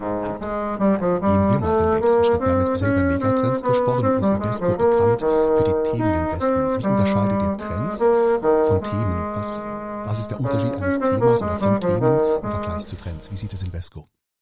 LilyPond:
\new Staff \with { instrumentName = "bassoon" } { \time 4/4 \tempo 4 = 150 gis,4 gis4 g8 f8 g4 | a4 ais4 c'4 cis'4 | c'4 b4 c'8 g8 gis8 f8 | ais4 dis2 dis'4 |
c'4 g2 gis4 | ais4 dis4 gis2~ | gis2 cis4 cis'8 c'8 | ais8 gis8 g8 f8 dis4 gis4 | }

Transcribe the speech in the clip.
langfristig bleiben. Gehen wir mal den nächsten Schritt. Wir haben jetzt bisher über Megatrends gesprochen. Nun ist Invesco bekannt für die Themeninvestments. Wie unterscheidet ihr Trends von Themen? Was, was ist der Unterschied eines Themas oder von Themen im Vergleich zu Trends? Wie sieht es Invesco?